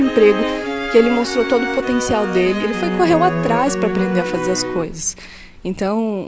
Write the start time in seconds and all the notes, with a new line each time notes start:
0.00 C4 D#4 G#4 D#5
0.61 C#4 F5
1.23 A#3 F#4 F#5
1.82 B3 D#5
2.10 A#3
2.44 G#3 G#4
2.74 F#3
3.04 E3 C#5
3.63 F#3 A#3 F#4
3.95 B4
4.24 B2 D#4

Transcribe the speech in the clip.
emprego que ele mostrou todo o potencial dele. Ele foi correu atrás para aprender a fazer as coisas. Então,